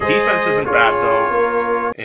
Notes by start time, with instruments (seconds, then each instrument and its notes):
0.00 tuba G#3, trombone G#4, horn C5, trumpet D#5
0.64 tuba C#4, trombone F4, horn G#4, trumpet C#5
1.30 tuba A#3, horn A#4